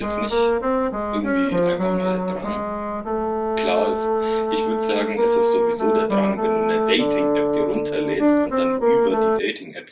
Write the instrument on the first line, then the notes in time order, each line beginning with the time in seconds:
bassoon
0.01 G#3
0.30 A#3
0.61 C4
0.92 G#3
1.22 C#4
1.51 F3
1.77 F#3
2.43 G#3
3.04 A3
5.16 A#3
5.77 A3
6.09 G3
6.36 A3
6.96 D3
8.18 D4
8.50 C4
8.80 A#3
9.11 A3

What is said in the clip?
jetzt nicht irgendwie einfach nur der Drang. Klar, es, ich würde sagen, es ist sowieso der Drang, wenn du eine Dating-App dir runterlädst und dann über die Dating-App